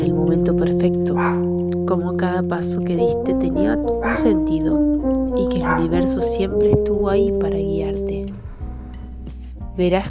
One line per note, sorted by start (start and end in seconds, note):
0.00 2.94 F3
2.97 3.23 A#3
3.23 3.53 C4
3.54 3.83 D4
3.84 4.13 A#3
4.13 4.70 D#4
4.70 4.99 D4
5.02 5.29 C4
5.29 5.88 B3
5.92 6.18 C4
6.18 6.48 A#3
6.50 7.09 G#3
7.09 8.26 G3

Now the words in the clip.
el momento perfecto, como cada paso que diste tenía un sentido y que el universo siempre estuvo ahí para guiarte. Verás